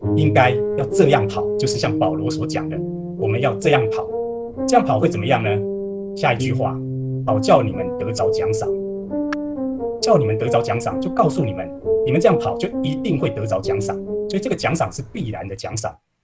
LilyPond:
\new Staff \with { instrumentName = "tuba" } { \time 4/4 \tempo 4 = 132 gis,4 gis4 g4 gis4 | dis2 f4 g4 | a4 ais4 c'4 f4 | g2 c2 |
c'4 b4 a4 g4 | d'4 c'8 ais8 a4 ais4 | c'4 cis'4 a4 ais4 | c'4 cis'4 g4 gis4 | }